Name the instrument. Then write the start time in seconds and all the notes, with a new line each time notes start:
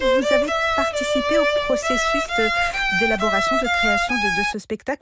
violin
0.00 C5
0.22 D5
0.47 E5
0.92 D5
1.82 E5
2.28 F5
2.73 G5
3.19 E5
3.64 F5
4.08 G#5